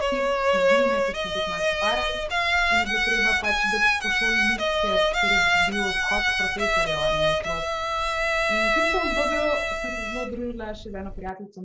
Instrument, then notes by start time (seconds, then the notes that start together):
violin
0.00 C#5
1.14 D#5
2.30 F5
2.85 F#5
3.43 G#5
4.01 F#5
4.58 D#5
5.13 F5
5.72 F#5
6.58 E5
6.85 D#5
7.44 E5